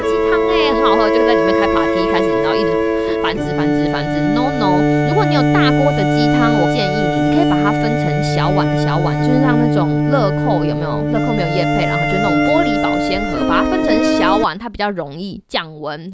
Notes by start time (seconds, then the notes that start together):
0.00 A3 E4 A4 C#5
3.35 D3 D4 F#5
11.14 F5
12.25 D4
13.36 C4 D#4 D#5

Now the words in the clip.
鸡汤哎，很好喝，就可以在里面开派对开始，然后一直繁殖、繁殖、繁殖。No No，如果你有大锅的鸡汤，我建议你，你可以把它分成小碗、小碗，就是像那种乐扣有没有？乐扣没有叶配，然后就是那种玻璃保鲜盒，把它分成小碗，它比较容易降温。